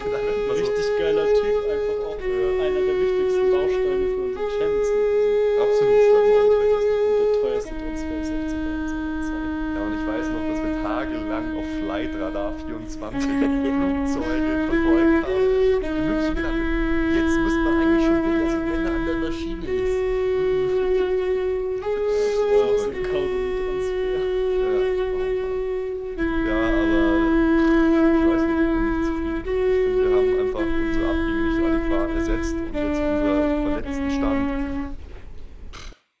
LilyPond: \new Staff \with { instrumentName = "viola" } { \time 4/4 \tempo 4 = 55 gis'2 fis'2 | gis'2. dis'4~ | dis'1 | cis'4 dis'8 e'8 fis'8 dis'8 e'4~ |
e'2 fis'2 | gis'4 fis'2. | e'2. fis'4 | e'2 d'4 cis'4 | }